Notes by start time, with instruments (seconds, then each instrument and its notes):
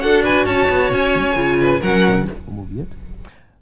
0.00 cello D4, viola F#4, violin A4 F#5
0.23 violin B4 G#5
0.46 cello C#4, violin C#5 A5
0.69 cello B3
0.92 cello C#4, violin G#5
1.35 cello C#3, viola F4
1.60 violin B4
1.80 cello F#3, viola C#4, violin A#4 F#5